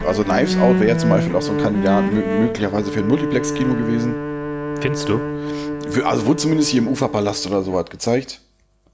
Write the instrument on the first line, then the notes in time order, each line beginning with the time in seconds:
cello
0.00 A3
0.21 G3
0.41 F#3
0.85 E3
1.32 D3
1.73 G3
2.12 A3
2.60 D3